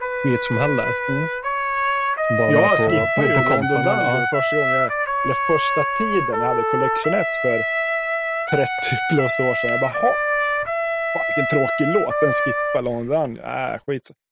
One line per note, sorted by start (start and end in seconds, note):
0.00 1.43 B4
1.43 2.15 C#5
2.17 2.88 D#5
2.88 3.60 E5
3.61 4.33 F#5
4.33 4.87 E5
4.89 5.06 D5
5.06 6.32 C#5
6.32 7.04 A4
7.04 8.47 E5
8.47 9.18 F#5
9.18 9.91 E5
9.93 10.65 D5
10.66 12.09 E5
12.09 12.81 D5